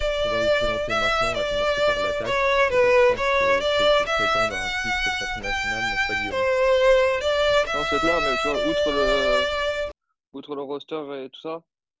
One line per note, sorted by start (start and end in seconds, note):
0.00 0.88 D5
0.88 1.33 E5
1.34 2.24 D5
2.25 2.69 C#5
2.69 3.15 B4
3.17 3.60 C#5
3.60 4.05 D5
4.05 4.50 E5
4.50 5.40 F#5
5.43 6.30 G5
6.30 7.20 C5
7.20 7.65 D5
7.66 8.53 E5
8.53 9.89 D5